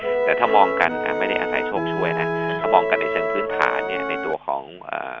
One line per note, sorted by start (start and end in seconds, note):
0.00 0.44 G#3
0.00 0.44 B3
0.00 0.89 B4
0.00 0.87 E5
0.44 0.86 A3
0.44 0.88 C#4
0.86 1.73 B3
0.86 1.74 D#4
0.86 1.75 A4
0.86 1.75 F#5
1.73 2.60 E3
1.73 3.47 E4
1.73 2.61 G#4
1.73 2.60 G#5
2.60 4.34 A3
2.60 4.34 C#5
2.60 3.47 E5
3.47 3.91 D#4
3.47 4.34 F#5
3.92 4.34 C#4